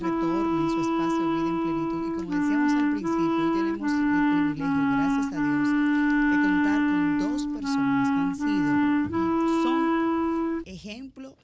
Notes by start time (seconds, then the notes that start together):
0.00 E4
2.27 D4
3.00 E4
3.79 D4
4.55 C#4
5.32 D4
7.59 C#4
8.36 D4
9.09 E4